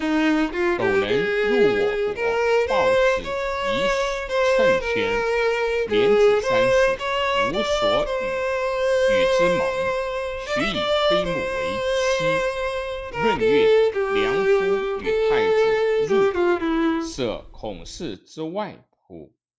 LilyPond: \new Staff \with { instrumentName = "violin" } { \time 4/4 \tempo 4 = 112 dis'4 f'8 g'8 gis'2 | ais'4 c''4 cis''2 | c''4 ais'2 gis'4 | c''4 cis''4 d''4 c''4~ |
c''2.~ c''8 d''16 e''16 | d''4 c''2.~ | c''8 ais'8 a'4 g'2 | a'2 g'8 f'8 e'4 | }